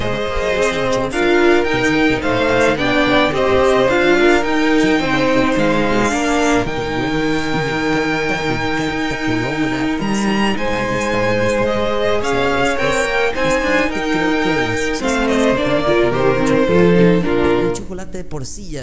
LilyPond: <<
  \new Staff \with { instrumentName = "violin" } { \time 4/4 \tempo 4 = 108 dis''2 f''4 g''4 | f''4 g''4 dis''4 f''4 | g''2 f''2 | g''1~ |
g''2 ais''4 gis''4~ | gis''4 dis''4 f''4 g''4 | gis''4 g''2 f''8 dis''8 | d''4 c''2 ais'4 | }
  \new Staff \with { instrumentName = "violin" } { \time 4/4 c''2 ais'2 | c''4 d''4 c''4. ais'8~ | ais'4 c''2 ais'4~ | ais'1~ |
ais'2. c''4~ | c''2 cis''2 | c''4 ais'2 c''4~ | c''8 ais'4. a'4 f'4 | }
  \new Staff \with { instrumentName = "viola" } { \time 4/4 gis'2 f'4 dis'4~ | dis'4 d'4 g'4 f'4 | dis'2. d'4 | dis'1~ |
dis'1~ | dis'4 gis'2 ais'4 | dis'2. c'4 | d'8 f'8 g'8 c'8 f'8 dis'8 d'4 | }
  \new Staff \with { instrumentName = "cello" } { \time 4/4 gis8 ais8 c'4 d'4 dis'4 | a4 b4 c'4 d'4 | dis'4 c'4 gis4 ais4 | dis1 |
dis'2 g4 gis4~ | gis2 cis'4 c'8 ais8 | c'8 d'8 dis'2 a4 | ais4 dis4 f4 ais,4 | }
>>